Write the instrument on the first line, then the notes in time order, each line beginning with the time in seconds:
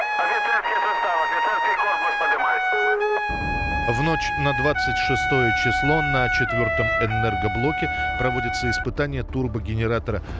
trumpet
0.00 G#5
0.63 A#5
1.77 G#5
2.38 F#5
2.99 G#5
4.74 F#5
6.48 E5
7.09 F#5